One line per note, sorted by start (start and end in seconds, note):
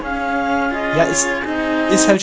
0.00 1.45 C#4
0.00 0.70 C#4
0.00 2.15 G#4
0.00 0.73 F5
0.70 1.42 F4
0.70 1.06 D#5
1.06 1.42 C#5
1.44 2.15 C4
1.44 2.15 D#4
1.44 2.15 D#5